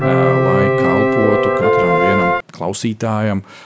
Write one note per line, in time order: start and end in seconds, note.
0.00 0.78 C3
0.00 1.62 G4
0.00 2.40 C5
0.00 1.61 E5
0.78 1.18 C4
1.20 1.59 B3
1.59 2.40 A3
1.59 2.40 F4
1.59 2.40 F5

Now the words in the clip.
lai kalpotu katram vienam klausītājam,